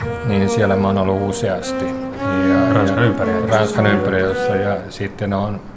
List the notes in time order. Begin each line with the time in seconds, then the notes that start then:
0.01 A#3
1.61 C4
2.15 C#4
3.21 A3
3.50 G#3
3.74 F#3
4.27 B3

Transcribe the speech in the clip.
niin siellä mä oon ollut useasti. Ja, Ranskan ympäriössä. Ranskan ympäriössä ja sitten on,